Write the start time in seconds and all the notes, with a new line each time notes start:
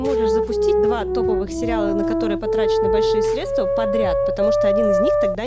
0.00 A4
0.46 G#4
0.96 F#4
1.45 E4
2.42 A4
3.41 C#5
4.37 D5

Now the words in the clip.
можешь запустить два топовых сериала, на которые потрачены большие средства, подряд, потому что один из них тогда